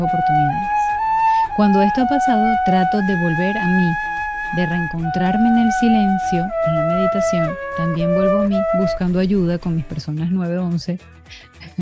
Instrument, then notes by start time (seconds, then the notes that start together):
flute
0.00 F#5
0.48 G#5
0.97 A5
1.49 G#5
1.97 F#5
2.97 G#5
5.01 F#5
6.48 E5
7.47 C#5
7.98 D5
8.50 E5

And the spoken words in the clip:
oportunidades. Cuando esto ha pasado, trato de volver a mí, de reencontrarme en el silencio, en la meditación. También vuelvo a mí buscando ayuda con mis personas 911,